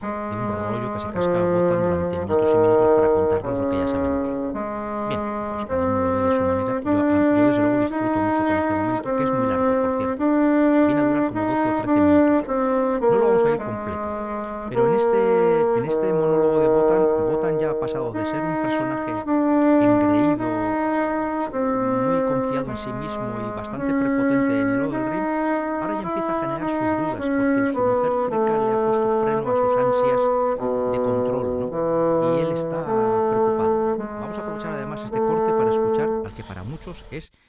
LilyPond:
\new Staff \with { instrumentName = "bassoon" } { \time 4/4 \tempo 4 = 53 gis4 f4 dis4 cis4 | gis4 c'4 d'4 dis'4 | c'4 d'4 dis'8 d'8 c'8 ais8 | gis4 ais4 dis2 |
dis'4 d'4 dis'4 c'4 | gis4 cis'4 dis'4 e'8 dis'8 | cis'8 b8 a4 b4 b,4 | e4 a4 gis4 a4 | }